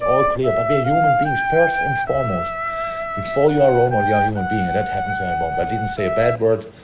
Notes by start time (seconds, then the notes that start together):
0.00 D5
0.42 E5
0.83 F5
1.24 G5
2.06 E5
3.47 F#5
3.89 G5
4.34 F#5
5.97 E5